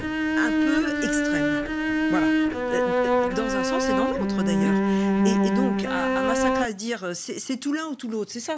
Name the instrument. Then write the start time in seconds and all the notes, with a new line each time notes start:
cello
0.00 D#4
0.81 D4
1.66 D#4
2.53 B3
3.31 C4
4.17 G3
5.83 C4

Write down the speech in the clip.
un peu extrême. Voilà euh, dans un sens et dans l'autre d'ailleurs. Et, donc, à, massacrer à dire euh, c'est tout l'un ou tout l'autre, c'est ça,